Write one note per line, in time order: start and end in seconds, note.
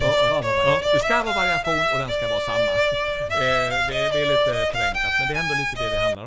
0.00 0.41 D5
0.42 0.82 C#5
0.82 1.02 D5
1.02 1.22 E5
1.26 1.63 F5
1.63 2.05 E5
2.08 3.29 D5
3.29 3.70 E5
3.70 3.90 F5
3.91 4.11 D#5
4.11 4.52 D5
4.52 4.73 D#5
4.73 4.93 F5
4.93 5.33 G5
5.33 5.75 G#5
5.75 6.15 D#5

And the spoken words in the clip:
det ska vara variation? Ja, det ska vara variation och den ska vara samma. Eh, det, det, är lite förenklat men det är ändå lite det det handlar